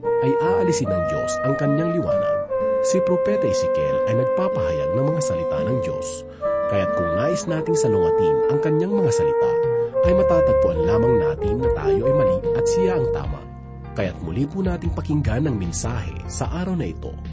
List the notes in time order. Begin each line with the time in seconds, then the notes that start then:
0.02 A#4
0.84 D#5
2.07 D5
2.48 C5
6.40 D5
7.47 C5
7.57 A#4
7.66 A4
8.89 A#4
9.93 C5
10.75 A#4
11.38 G#4
11.58 A#4
11.83 G4
12.01 C5
12.42 A#4